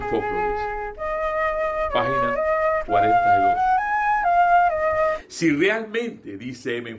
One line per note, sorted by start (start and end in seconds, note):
0.00 0.93 G#4
0.97 1.90 D#5
1.90 2.35 C#5
2.35 2.82 D#5
2.88 3.54 F5
3.54 3.77 F#5
3.77 4.23 G#5
4.23 4.69 F5
4.69 5.17 D#5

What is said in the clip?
Fox lo dice. Página 42. Si realmente, dice M.